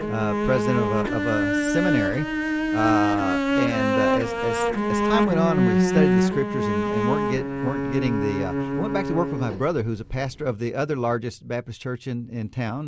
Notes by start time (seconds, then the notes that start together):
0.00 G#3
1.08 D4
2.14 D#4
3.18 C#4
3.70 C4
4.21 A#3
4.75 G#3
5.27 F#3
6.31 G#3
7.37 C#3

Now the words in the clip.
president of a, of a seminary. Uh, and as as as time went on and we studied the scriptures and, and weren't get weren't getting the uh, I went back to work with my brother who's a pastor of the other largest Baptist church in, in town.